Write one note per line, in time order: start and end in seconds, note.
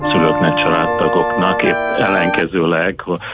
0.00 0.82 D4
0.00 1.60 F4
0.00 2.42 D5
0.00 1.63 A5
0.83 2.42 A#3
1.60 2.01 E4
1.60 2.42 G5
2.05 2.42 D4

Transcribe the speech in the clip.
szülőknek, családtagoknak. Épp ellenkezőleg,